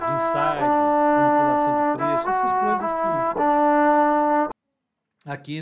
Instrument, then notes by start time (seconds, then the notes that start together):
trombone
0.00 E4
0.59 D4
1.98 E4
2.25 F#4
2.80 E4
3.37 D4